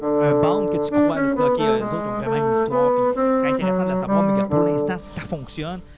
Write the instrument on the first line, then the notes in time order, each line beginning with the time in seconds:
bassoon
0.00 D3
0.90 D4
1.13 C#4
1.35 B3
1.57 A3
1.78 G#3
2.24 A3
2.69 B3
3.14 C4
3.60 F#3
4.06 G3
4.48 D3